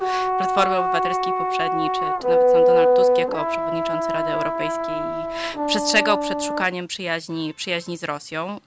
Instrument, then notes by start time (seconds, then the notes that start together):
trombone
0.00 F#4
2.20 B3
3.33 E4
5.54 D4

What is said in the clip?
Platformy Obywatelskiej poprzedni, czy, czy nawet sam Donald Tusk jako przewodniczący Rady Europejskiej przestrzegał przed szukaniem przyjaźni, przyjaźni z Rosją.